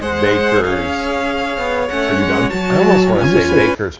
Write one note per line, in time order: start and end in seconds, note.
0.00 0.62 G#3
0.00 1.88 G#4
0.00 0.63 C5
0.00 0.64 F#5
0.64 1.57 C#4
0.64 3.45 C#5
0.64 1.88 F5
1.57 1.88 B3
1.88 2.18 A3
1.88 2.50 C#4
1.88 2.49 F#5
2.18 2.50 G#3
2.49 3.15 F#3
2.49 3.12 F#4
2.49 3.12 A5
3.12 3.75 C#4
3.12 3.75 F4
3.12 3.75 G#5
3.47 3.75 B4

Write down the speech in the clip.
Baker's. are you done? I almost want to say saying, Baker's